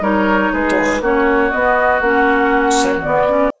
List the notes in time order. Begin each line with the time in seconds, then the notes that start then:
0.00 G3 D#4 A#4 C#5
0.52 G#3 G#4 B4
1.00 A#3 C#4 F#4 C#5
1.50 B3 D#5
2.00 A#3 C#4 F#5
3.01 B3 D5
3.28 C#4